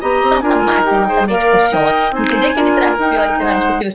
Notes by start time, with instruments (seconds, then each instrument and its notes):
0.00 bassoon B3, clarinet G4, oboe D#5, flute A#5
0.22 bassoon C4
0.41 bassoon D4, clarinet F4, oboe A#4, flute G#5
0.66 bassoon D#4
0.83 clarinet G4, flute G5
1.07 clarinet G#4, oboe C5
1.27 bassoon A#3, clarinet A#4, oboe D5, flute F5
1.71 bassoon D#4, oboe D#5, flute G5
2.11 bassoon C4, clarinet D#4, oboe C5, flute G#5
2.53 bassoon D4, clarinet F4, oboe A#4
2.98 bassoon D#4, clarinet D#4, flute G5
3.38 bassoon G#3, oboe C5, flute F#5